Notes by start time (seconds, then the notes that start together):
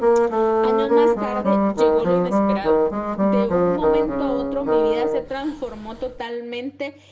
0.00 A#3
0.30 A3
0.88 A#3
1.15 G#3
1.44 G3
1.76 D#3
2.03 F3
2.29 G3
2.63 D#3
2.90 G#3
3.16 G3
3.49 F3
3.80 D#3
4.06 C#3
4.65 D#3